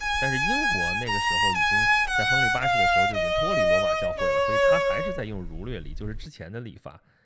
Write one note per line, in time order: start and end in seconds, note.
0.00 1.05 G#5
1.06 1.54 A#5
1.54 2.07 G#5
2.07 2.60 F#5
2.62 3.13 F5
3.13 4.17 D#5
4.17 5.22 C#5